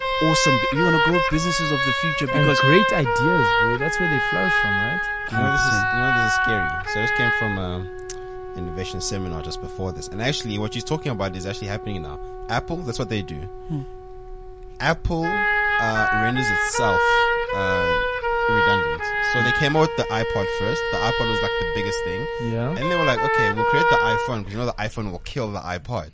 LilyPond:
\new Staff \with { instrumentName = "oboe" } { \time 4/4 \tempo 4 = 79 c''4 ais'8 c''16 cis''4~ cis''16 c''4 | ais'4 gis'2 fis'4~ | fis'4 gis'4 fis'2~ | fis'1~ |
fis'1 | gis'4 fis'8 gis'8 ais'4 b'4 | ais'4 gis'4 ais'2~ | ais'2 c''8 a'8 ais'4 | }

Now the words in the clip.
awesome. You're gonna grow businesses of the future And because great ideas, bro. That's where they flourish from, right? You know this is you know this is scary. So this came from um innovation seminar just before this, and actually what she's talking about is actually happening now. Apple, that's what they do. Hmm. Apple uh, renders itself uh, redundant. So they came out with the iPod first. The iPod was like the biggest thing. Yeah. And they were like, okay, we'll create the iPhone because you know the iPhone will kill the iPod.